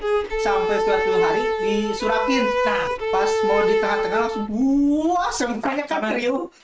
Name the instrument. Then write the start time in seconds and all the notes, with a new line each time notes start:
violin
0.00 G#4
0.30 A4
1.99 B4
2.99 A4